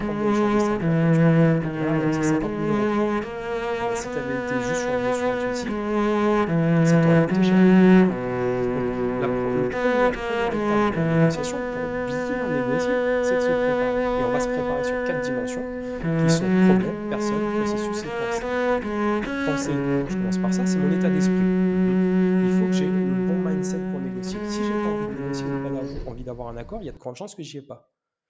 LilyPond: \new Staff \with { instrumentName = "cello" } { \time 4/4 \tempo 4 = 74 gis4 e4 dis4 gis4 | ais4 b2 gis4 | e4 fis4 b,2 | b8 ais8 gis8 e8 b2~ |
b2.~ b8. e16~ | e16 fis8 gis4. ais8 b8 gis8 cis'16~ | cis'16 cis8 fis2.~ fis16~ | fis2 gis4 cis4 | }